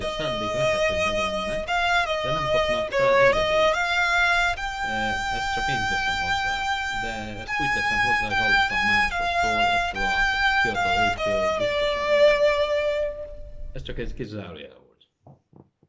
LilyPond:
\new Staff \with { instrumentName = "violin" } { \time 4/4 \tempo 4 = 145 dis''1 | f''4 dis''2 cis''4 | dis''4 f''2 g''4~ | g''1~ |
g''2 gis''2 | g''4 gis''4 f''2 | g''2 f''4 dis''4 | d''1 | }